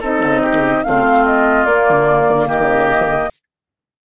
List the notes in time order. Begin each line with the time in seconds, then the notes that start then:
0.00 C4 D#4 A4 D#5
0.41 G4
0.83 A3 C4 F4 F5
1.25 D#5
1.65 A#3 D5
2.46 D#3 G4 D#5